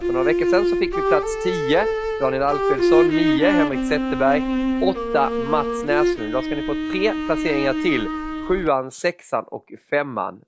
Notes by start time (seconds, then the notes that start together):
0.01 F4
0.92 G4
1.22 A4
2.49 G4
2.78 F4
3.09 D#4
3.39 D4
3.71 C4
4.95 A#3
5.88 F4
6.16 D#4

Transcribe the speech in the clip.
För några veckor sedan så fick vi plats 10, Daniel Alfredsson, 9, Henrik Zetterberg, 8, Mats Näslund. Idag ska ni få tre placeringar till. Sjuan, sexan och femman.